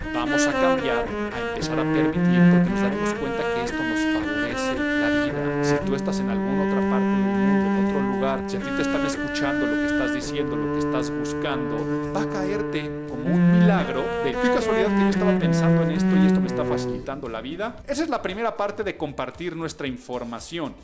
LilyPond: \new Staff \with { instrumentName = "cello" } { \time 4/4 \tempo 4 = 113 dis'8 d'8 c'8 ais8 gis8 ais8 dis4 | f4 g8 gis8 ais4 dis'4 | d'8 c'8 d'4 d4 g4~ | g1~ |
g16 cis'4 d'2 d8.~ | d1~ | d4 f4 ais4 b8 a8 | g8 fis8 e4 fis4 b,4 | }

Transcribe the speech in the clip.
Vamos a cambiar, a empezar a permitir, porque nos daremos cuenta que esto nos favorece la vida. Si tú estás en alguna otra parte del mundo, en otro lugar, si a ti te están escuchando lo que estás diciendo, lo que estás buscando, va a caerte como un milagro de qué casualidad que yo estaba pensando en esto y esto me está facilitando la vida. Esa es la primera parte de compartir nuestra información.